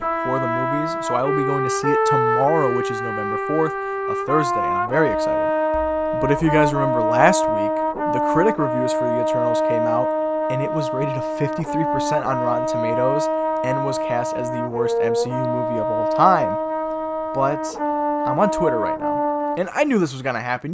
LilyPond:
\new Staff \with { instrumentName = "trombone" } { \time 4/4 \tempo 4 = 98 e'2 g'4 a'4 | g'2. f'4 | dis'2~ dis'8 d'8 dis'4~ | dis'4 d'4 dis'2~ |
dis'2. d'4 | dis'1 | ais4 dis'2.~ | dis'4 d'4 dis'4 d'4 | }